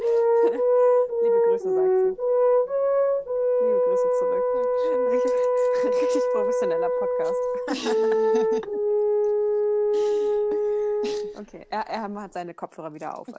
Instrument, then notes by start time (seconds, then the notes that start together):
horn
0.00 A#4
0.54 B4
1.08 A#4
1.60 F#4
2.18 B4
2.67 C#5
3.26 B4
7.82 A4
8.65 G#4